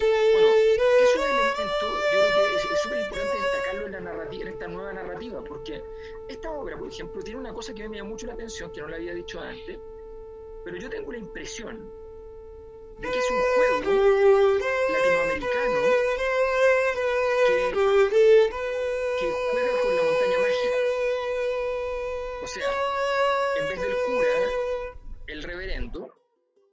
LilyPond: \new Staff \with { instrumentName = "violin" } { \time 4/4 \tempo 4 = 77 a'4 b'8 cis''8 d''2 | cis''4 a'2.~ | a'1~ | a'1~ |
a'8. b'4 g'4 c''4 b'16~ | b'8. c''4 b'4 g'8 a'8 b'16~ | b'1~ | b'4 cis''4. b'4. | }